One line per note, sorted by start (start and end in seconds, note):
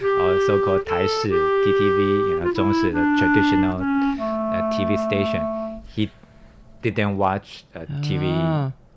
0.00 0.83 G4
0.85 1.27 A4
1.29 2.42 G4
2.42 2.52 F4
2.53 2.91 E4
2.91 3.74 D4
3.75 4.16 C#4
4.16 5.81 A3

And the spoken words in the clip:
or so-called Taishi TTV you know Zhongshi the traditional uh, TV station. He didn't watch uh, TV ah.